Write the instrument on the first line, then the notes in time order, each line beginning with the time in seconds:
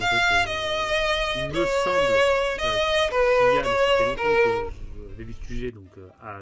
violin
0.00 F5
0.46 D#5
1.54 C#5
2.58 D#5
3.10 B4
3.63 C#5
4.17 A#4